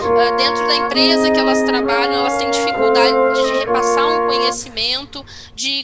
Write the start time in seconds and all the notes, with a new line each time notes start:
0.00 A#3 F4 A#4 C#5
0.91 C4 D#4 G#4 D#5
1.82 C#4 F5
2.29 A#4
2.75 A3 C4 C5
3.43 D#5
3.65 A#3 F4 A#4 C#5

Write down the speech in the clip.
Uh, dentro da empresa que elas trabalham, elas têm dificuldade de repassar um conhecimento, de